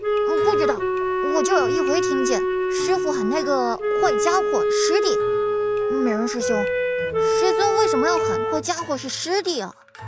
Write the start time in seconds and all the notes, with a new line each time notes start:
0.00 G#4
0.76 F#4
3.78 G#4
6.39 B4
7.12 A4